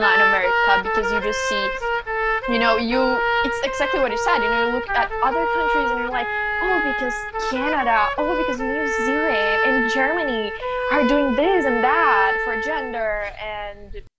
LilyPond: \new Staff \with { instrumentName = "oboe" } { \time 4/4 \tempo 4 = 147 a'4 ais'4 a'8 ais'8 c''4~ | c''8 ais'8 a'4 c''4 ais'4~ | ais'4 c''4 ais'2 | g'8 a'8 ais'2 gis'4~ |
gis'2 a'8 b'8 cis''4 | b'4 a'2.~ | a'2 b'2 | a'1 | }